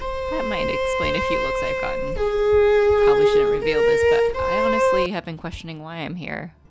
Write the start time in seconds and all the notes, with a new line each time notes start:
0.00 C5
2.16 G#4
3.61 A#4
4.33 C5